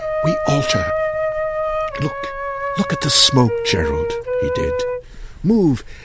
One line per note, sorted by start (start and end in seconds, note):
0.00 1.91 D#5
1.91 3.44 C#5
3.46 4.23 A#4
4.25 5.02 B4